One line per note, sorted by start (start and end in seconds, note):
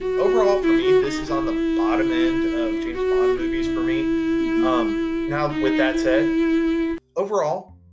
0.00 0.63 F#4
0.63 0.81 E4
0.81 1.03 F#4
1.04 1.26 D#4
1.28 2.94 E4
2.94 3.36 F#4
3.38 5.49 E4
5.50 5.92 D#4
5.92 6.97 E4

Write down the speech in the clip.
overall for me, this is on the bottom end of James Bond movies for me. Mhm. Um, now, with that said, overall,